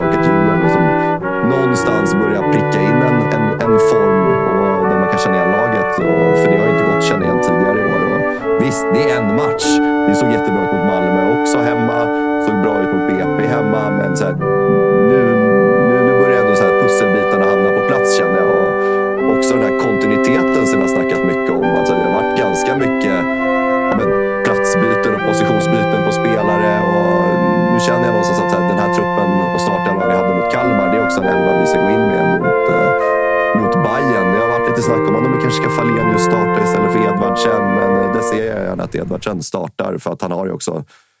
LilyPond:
<<
  \new Staff \with { instrumentName = "trumpet" } { \time 4/4 \tempo 4 = 50 b'4 ais'4 b'4 cis''4 | d''4 e''4 d''4 e''4 | fis''1 | d''1 |
e''2 g''4 e''4 | d''4 g''4 a''2~ | a''4 f''4 g''4 f''8 dis''8 | d''4 c''2 d''4 | }
  \new Staff \with { instrumentName = "horn" } { \time 4/4 g'4 fis'2 a'4~ | a'4 gis'4 fis'8 d'8 a'4~ | a'1 | g'1~ |
g'2.~ g'8 c''8 | b'4 c''2.~ | c''4 d''4 g'4 c''4 | ais'2 a'4 ais'4 | }
  \new Staff \with { instrumentName = "trombone" } { \time 4/4 e'8 d'8 cis'4 d'4 e'4 | fis'4 b8 cis'8 d'8 g'8 cis'4 | d'2. c'4 | b1 |
c'2 d'4 e'8 f'8 | g'2 f'2~ | f'2 dis'4 f'4~ | f'4 g'4 f'2 | }
  \new Staff \with { instrumentName = "tuba" } { \time 4/4 e4 fis8 e8 d4 a8 g8 | fis4 e4 b4 a4 | d'2. d4 | g1 |
c'2 b4 c'4 | g4 e4 f2~ | f4 ais8 c'8 ais4 a4 | ais4 dis4 f4 ais4 | }
>>